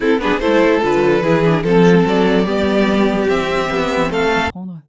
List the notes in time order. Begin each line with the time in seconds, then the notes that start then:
0.00 C4 E4 A4
0.18 B3 D4 G#4 B4
0.39 A3 E4 A4 C5
0.81 D3 F4 B4
1.22 E3 E4 G#4
1.44 D4
1.62 F3 C4 A4
2.05 F#3 D5
2.44 G3 B3 G4
3.27 C4 E5
3.69 B3
4.09 A3 A4 F5